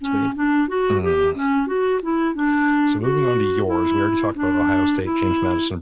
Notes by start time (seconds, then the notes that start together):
0.00 C#4
0.34 D4
0.67 F#4
1.02 G4
1.34 C#4
1.66 F#4
2.02 E4
2.34 D4
3.00 F#4
3.66 E4
4.35 D4
5.03 E4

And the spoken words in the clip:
to me. Mm. So moving on to yours, we already talked about Ohio State, James Madison,